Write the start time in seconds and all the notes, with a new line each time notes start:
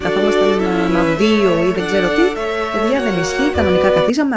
0.00 D4 F#4 A4 D5
0.57 C#4 E4 E5
0.89 B4
1.16 A3 A4 C#5
1.77 D4 D5 F#5
2.35 A3 C#5 E5
2.95 A#3 F#4 F#5
3.53 B3 B4 D5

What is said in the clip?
καθόμασταν να δύο ή δεν ξέρω τι, παιδιά δεν ισχύει, κανονικά καθίσαμε,